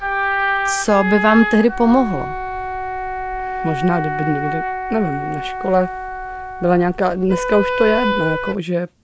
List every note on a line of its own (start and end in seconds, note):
0.00 0.86 G4
0.86 1.67 G#4
1.67 7.24 F#4
7.29 8.55 B4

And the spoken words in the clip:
Co by vám tehdy pomohlo? Možná, kdyby někde, nevím, na škole byla nějaká, dneska už to je, no, jako, že